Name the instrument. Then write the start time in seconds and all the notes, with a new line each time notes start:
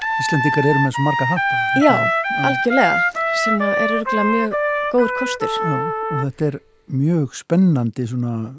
trumpet
0.00 A5
0.93 A#5
1.36 G5
1.81 E5
2.23 G5
2.69 F5
3.14 E5
3.59 D5
4.05 C5
4.51 D5
4.98 B4
5.40 A4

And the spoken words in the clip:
Íslendikar eru með svo marga hatta. Já, algjörlega sem er örgulega mjög góður kostur. Já, og þetta er mjög spennandi svona